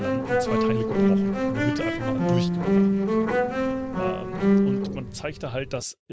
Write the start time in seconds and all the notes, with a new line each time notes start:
0.00 C4
0.28 B3
0.46 A3
0.93 G3
1.33 C4
1.56 D4
1.78 E4
2.00 C4
2.18 F3
2.64 G3
3.06 A3
3.30 B3
3.50 C4
3.93 F#3
4.39 G3